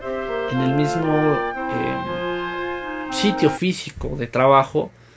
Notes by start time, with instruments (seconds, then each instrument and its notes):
0.00 bassoon C4, clarinet G4, oboe C5, flute E5
0.27 bassoon A#3
0.52 bassoon A3, clarinet F4, flute F5
1.02 bassoon A#3, oboe D5, flute G5
1.53 bassoon C4, clarinet E4, oboe C5
2.04 bassoon F3, clarinet F4, flute G#5
2.58 bassoon F4
2.80 clarinet D#4
3.07 bassoon C4, flute G5
3.33 oboe A#4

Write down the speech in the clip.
en el mismo eh, sitio físico de trabajo,